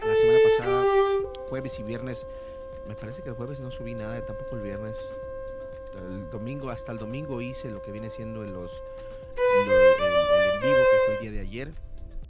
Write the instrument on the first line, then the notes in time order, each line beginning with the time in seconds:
violin
0.00 A4
0.64 G4
1.23 C5
9.36 B4
9.67 C5
9.98 D5
10.61 C5